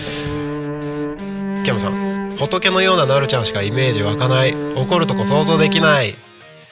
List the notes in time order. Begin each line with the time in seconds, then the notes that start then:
0.00 D3
1.17 G3
2.42 A3
3.59 D3
4.78 G3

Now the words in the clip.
キャムさん仏のようななるちゃんしかイメージ湧かない。怒るとこ想像できない。